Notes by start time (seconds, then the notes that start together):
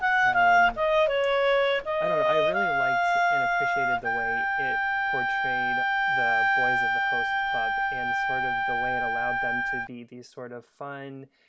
0.00 F#5
0.33 F5
0.75 D#5
1.07 C#5
1.85 D#5
2.53 F5
4.03 G5